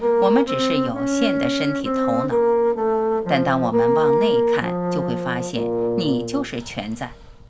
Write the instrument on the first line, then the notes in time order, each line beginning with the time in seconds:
bassoon
0.00 A#3
0.45 C4
0.93 C#4
1.83 C4
2.29 A#3
2.75 A3
3.25 F3
3.70 A#3
4.60 F3
5.53 A#2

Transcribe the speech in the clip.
我们只是有限的身体头脑。但当我们往内看，就会发现你就是全在，